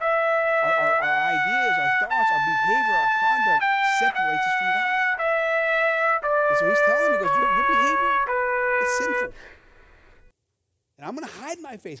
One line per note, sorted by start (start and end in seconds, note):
0.00 1.02 E5
1.02 2.05 F#5
2.10 3.60 A5
3.60 4.12 G5
4.14 5.18 F#5
5.18 6.21 E5
6.23 7.23 D5
7.23 8.27 C#5
8.27 9.31 B4